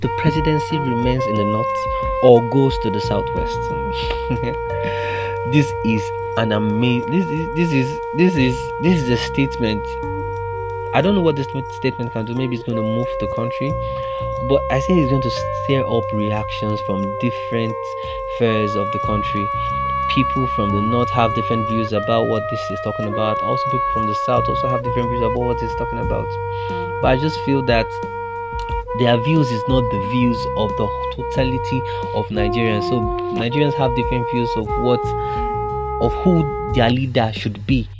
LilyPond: \new Staff \with { instrumentName = "saxophone" } { \time 4/4 \tempo 4 = 52 ais'4 c''4 ais'2~ | ais'1~ | ais'2. c''4~ | c''1 |
cis''2. dis''4 | cis''4. b'8 ais'2~ | ais'4 b'2 ais'4 | f'4 ais'4 gis'2 | }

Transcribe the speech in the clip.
the presidency remains in the north or goes to the southwest. this is an amazing. This is this is this is this is a statement. I don't know what this statement can do. Maybe it's going to move the country, but I think it's going to stir up reactions from different spheres of the country people from the north have different views about what this is talking about. Also, people from the south also have different views about what it's talking about. But I just feel that their views is not the views of the totality of Nigerians. So Nigerians have different views of what of who their leader should be